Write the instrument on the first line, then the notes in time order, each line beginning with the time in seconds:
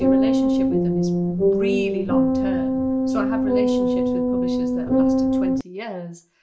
tuba
0.00 C4
0.70 F3
1.38 G3
2.08 C4
3.47 B3
4.89 C4